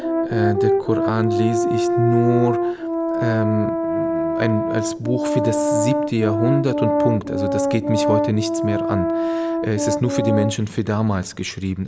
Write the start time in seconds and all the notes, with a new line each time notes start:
0.00 E4
0.29 F4
0.54 G4
0.86 E4
1.13 F4
2.77 E4
5.03 D4
6.15 E4
6.65 D4
7.24 C#4
7.79 D4
8.32 E4
9.74 D4
10.01 C#4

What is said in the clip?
äh, der Koran lese ich nur ähm, ein, als Buch für das siebte Jahrhundert und Punkt. Also das geht mich heute nichts mehr an. Äh, es ist nur für die Menschen für damals geschrieben,